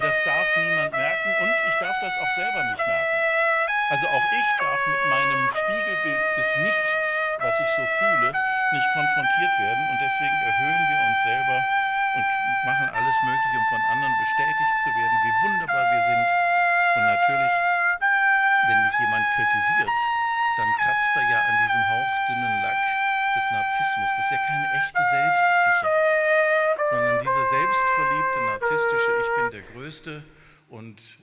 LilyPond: \new Staff \with { instrumentName = "trumpet" } { \time 4/4 \tempo 4 = 65 dis''4 e''4 fis''4 e''4 | gis''4 cis''4 dis''2 | e''4 fis''4 g''2~ | g''2 a''2~ |
a''4 f''2~ f''8 g''8~ | g''8 gis''4 ais''4 gis''4 g''8~ | g''2. f''4 | dis''4 d''8 c''4. ais'4 | }